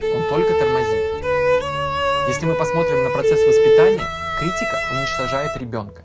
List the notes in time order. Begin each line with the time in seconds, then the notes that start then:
0.01 A4
1.22 B4
1.60 C#5
2.42 B4
3.21 A4
3.98 E5